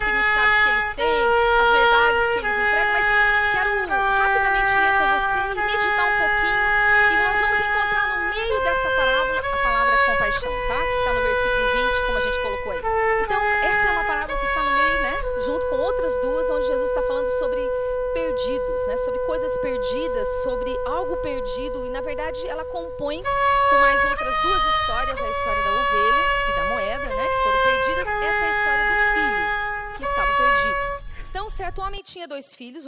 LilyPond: \new Staff \with { instrumentName = "oboe" } { \time 4/4 \tempo 4 = 62 gis'4 ais'4. gis'4. | g'4.~ g'16 gis'2~ gis'16~ | gis'8. c''4 cis''4 b'4~ b'16~ | b'4~ b'16 a'8 gis'4 cis''4 b'16~ |
b'1~ | b'1 | cis''4 dis''4 cis''2 | c''4 gis'2 cis''4 | }